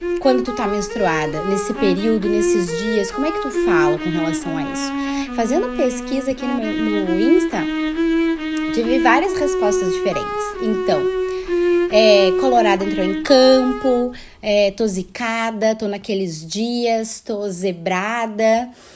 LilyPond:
\new Staff \with { instrumentName = "viola" } { \time 4/4 \tempo 4 = 136 f'8 fis'8 gis'4 ais'4 gis'4 | cis'8 dis'8 f'4 ais'4 gis'4 | f'4 dis'4 cis'2 | b2~ b8 cis'8 dis'4 |
e'4 dis'4 e'4 dis'4 | e'4 fis'2 gis'4 | fis'2 f'4 fis'4~ | fis'8 f'8 dis'4 gis'2 | }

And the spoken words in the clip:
Quando tu tá menstruada, nesse período, nesses dias, como é que tu fala com relação a isso? Fazendo pesquisa aqui no, meu, no Insta, tive várias respostas diferentes. Então, é, Colorado entrou em campo, é, tô zicada, tô naqueles dias, tô zebrada.